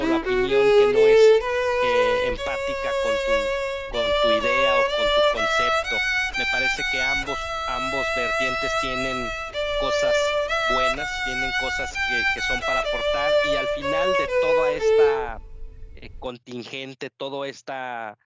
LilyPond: \new Staff \with { instrumentName = "violin" } { \time 4/4 \tempo 4 = 126 e'8 fis'8 gis'4 a'4 b'4~ | b'4 cis''2.~ | cis''16 d''4 cis''4 d''4 e''8.~ | e''16 fis''4 g''4 fis''4 e''8.~ |
e''1 | d''2 e''4 fis''4~ | fis''4 g''4 fis''8 e''8 d''4~ | d''4 cis''4 b'4 a'4 | }